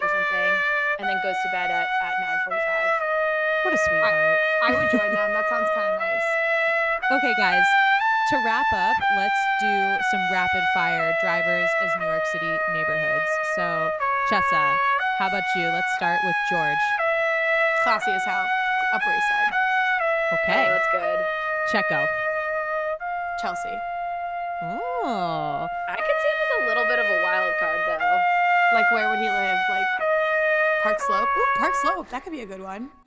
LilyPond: \new Staff \with { instrumentName = "trumpet" } { \time 4/4 \tempo 4 = 60 d''4 fis''4. e''8 dis''4~ | dis''2 e''4 fis''8 g''8 | a''4 g''4 fis''4 e''4 | dis''2 cis''4 fis''4 |
gis''4 e''4 fis''4 gis''8 fis''8 | e''4 dis''2 f''4~ | f''2 dis''2 | f''4 fis''4 dis''4 cis''4 | }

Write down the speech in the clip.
or something, and then goes to bed at at 9:45. What a sweetheart. I, I would join them. That sounds kind of nice. Okay, guys. To wrap up, let's do some rapid fire drivers as New York City neighborhoods. So, Chessa, how about you? Let's start with George. Classy as hell. Upper East Side. Okay. Oh, that's good. Checo. Chelsea. Oh. I could see him as a little bit of a wild card, though. Like, where would he live? Like, Park Slope? Ooh, Park Slope. That could be a good one.